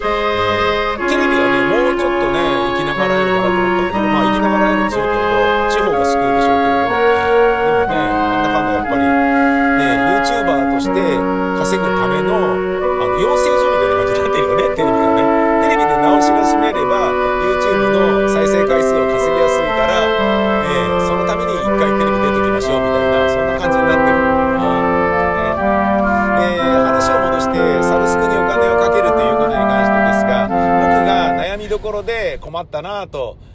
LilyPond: <<
  \new Staff \with { instrumentName = "flute" } { \time 4/4 \tempo 4 = 61 dis''4 cis''4 gis''4 ais''4~ | ais''4 gis''4 f''4 fis''4~ | fis''4 f''2 cis''4~ | cis''4 d''2 e''4 |
fis''4 d''2 e''4~ | e''4 d''2 e''4 | c''4 d''2 c''4 | a'4 d''4 e''4 f''4 | }
  \new Staff \with { instrumentName = "oboe" } { \time 4/4 c''4 gis'4 cis''2 | dis''8 cis''8 c''4 cis''2 | c''4 gis'2 ais'4~ | ais'4 b'2 a'4~ |
a'4 b'2 c''4~ | c''2 b'4 c''4 | g'4 a'4 g'8 f'8 e'4 | f'2 g'4 a'4 | }
  \new Staff \with { instrumentName = "clarinet" } { \time 4/4 gis'4 f'2 fis'8 f'8 | dis'4 gis'2 ais'4 | dis'4 cis'2. | fis'2 g'4 e'4 |
d'8 e'8 fis'4 g'2 | a'2 g'2 | c'4. ais16 a16 ais4 c'4~ | c'4 ais2 c'4 | }
  \new Staff \with { instrumentName = "bassoon" } { \time 4/4 gis4 cis'4 cis4 fis4 | g4 gis4 cis'4 ais4 | gis4 cis'4 cis4 fis4~ | fis4 b2 cis'4 |
d'4 b4 g4 c'8 b8 | a8 g8 f4 g4 c4 | e4 f4 g4 c4 | f4 ais8 a8 g4 f4 | }
>>